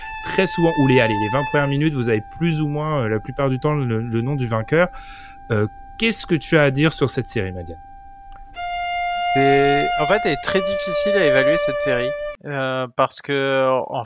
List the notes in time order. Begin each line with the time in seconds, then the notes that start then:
0.00 A5
1.87 G5
8.55 F5
10.46 D5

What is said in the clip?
très souvent, ou les, allez, les 20 premières minutes, vous avez plus ou moins euh, la plupart du temps le, le nom du vainqueur. Qu'est-ce que tu as à dire sur cette série, Madiane? C'est en fait, elle est très difficile à évaluer cette série euh, parce que en